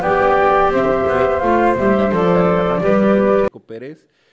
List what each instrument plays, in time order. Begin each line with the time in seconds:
0.00 double bass B3, clarinet G4, flute D5 G5
0.69 double bass C4, flute C5 E5
1.08 double bass B3
1.39 double bass A3, clarinet F4, flute F5
1.77 double bass G3, clarinet G4, flute E5
2.10 double bass F3, clarinet A4, flute D5
2.80 double bass G3, clarinet G4, flute B4